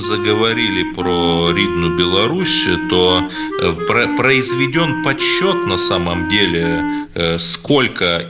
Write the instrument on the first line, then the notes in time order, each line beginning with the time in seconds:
clarinet
0.00 F4
0.47 D#4
0.96 C4
1.43 F4
2.36 D#4
3.04 D4
3.31 D#4
3.50 G4
3.76 G#4
4.00 D4
4.23 G4
4.46 F4
4.71 D#4
5.16 F4
6.09 D#4
6.59 D4